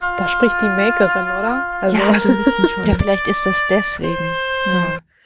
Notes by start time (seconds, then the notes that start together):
0.00 F4
1.99 A#4
2.98 D5
4.03 C5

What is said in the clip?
Da spricht die Makerin, oder? Also ja, so ein bisschen schon. ja, vielleicht ist das deswegen. Ja. ja.